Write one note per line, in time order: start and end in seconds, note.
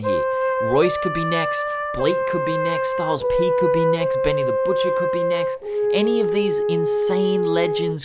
0.02 0.80 C5
0.80 1.99 D5
1.99 3.19 C5
3.20 3.99 B4
3.99 5.59 C5
5.62 7.97 G#4